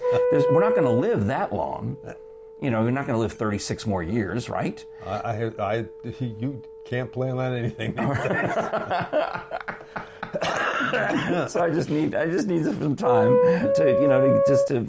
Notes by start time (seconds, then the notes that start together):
0.00 B4
1.10 A4
13.02 B4
13.60 C#5